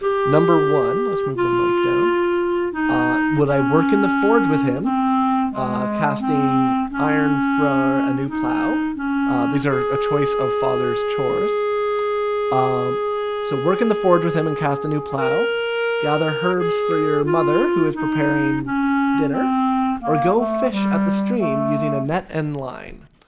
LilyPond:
\new Staff \with { instrumentName = "clarinet" } { \time 4/4 \tempo 4 = 87 g'2 f'2 | dis'4 cis'2 c'4 | gis4 c'4 cis'2 | dis'4 cis'4 gis'2~ |
gis'1~ | gis'2 ais'2 | gis'4 f'4 dis'4 cis'4 | c'4 ais8 a8 g4 a4 | }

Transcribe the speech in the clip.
number one, let's move the mic down. Uh, would I work in the forge with him, uh, casting iron for a new plow? Uh, these are a choice of father's chores. Um, so work in the forge with him and cast a new plow. Gather herbs for your mother who is preparing dinner, or go fish at the stream using a net and line.